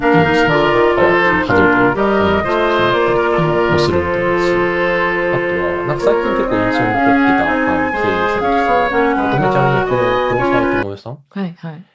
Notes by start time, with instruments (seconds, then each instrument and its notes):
0.00 bassoon A#3, clarinet D4, oboe A#4, flute F5
0.24 clarinet D#4
0.47 bassoon D3, clarinet F4, flute D5
0.71 bassoon D#3
0.95 bassoon F3, oboe A4, flute C5
1.24 clarinet D#4
1.46 bassoon A#2, clarinet D4, oboe F4, flute A#4
1.93 bassoon G3, clarinet G4, oboe A#4, flute D#5
2.44 bassoon A3, clarinet F4, oboe C5
2.91 bassoon A#3, flute D5
3.16 oboe A#4
3.31 oboe A4
3.39 bassoon A#2, oboe A#4
3.90 bassoon F3, oboe A4, flute C5
5.98 bassoon A#3, oboe A#4, flute C#5
6.21 bassoon C4
6.47 clarinet D#4, oboe G#4, flute D#5
6.73 flute F5
6.82 flute F#5
6.92 clarinet C#4, bassoon C#4, flute F5
7.22 flute F#5
7.42 bassoon C4, clarinet D#4, flute G#5
7.92 bassoon G#3, clarinet G#4, oboe C5
8.40 bassoon C#4, oboe C#5, flute F5
8.66 bassoon B3
8.89 bassoon A#3, clarinet C#4, flute F#5
9.16 bassoon G#3, oboe B4
9.38 bassoon F#3, clarinet F#4, oboe A#4
9.85 bassoon B3, oboe D#5, flute G#5
10.36 bassoon C#4, clarinet F4, oboe C#5
10.62 oboe B4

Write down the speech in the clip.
うん下地篠さんとかは、その初めてのアニメの作品だったりうん。もするみたいだし、あとは、なんか最近結構印象に残ってた、あの、声優さんとしてあの、乙女ちゃん役の黒沢智代さんはいはい。